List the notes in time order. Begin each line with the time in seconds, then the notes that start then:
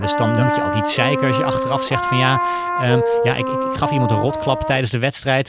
0.01 D4
0.95 C4
1.92 F4
2.86 A#3
3.34 C4
3.79 D4
4.27 D#4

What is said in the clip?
Dus dan ja. moet je ook niet zeiken als je achteraf zegt van ja, um, ja ik, ik, ik gaf iemand een rotklap tijdens de wedstrijd.